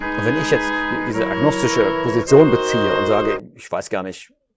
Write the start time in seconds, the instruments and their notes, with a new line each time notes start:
0.00 bassoon G#3, clarinet D#4, oboe G#4, flute B4
1.12 bassoon F#3, clarinet E4, oboe A#4, flute C#5
1.68 bassoon E3
2.26 bassoon D#3, clarinet F#4, oboe C5, flute D#5